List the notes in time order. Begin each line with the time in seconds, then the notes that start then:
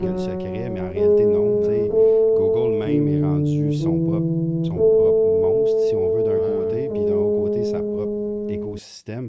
0.00 F#3
0.94 G#3
1.90 A3
2.84 D3
3.79 E3
4.76 A3
6.89 G#3